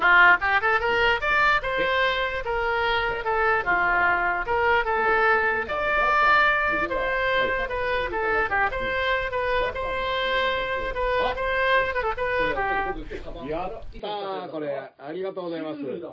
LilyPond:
\new Staff \with { instrumentName = "oboe" } { \time 4/4 \tempo 4 = 148 f'4 g'8 a'8 ais'4 d''4 | c''2 ais'2 | a'4 f'2 ais'4 | a'2 d''2~ |
d''4 c''2 b'4 | a'4 g'8 c''4. b'4 | c''2. b'4 | c''4. b'16 a'16 b'4 g'4 | }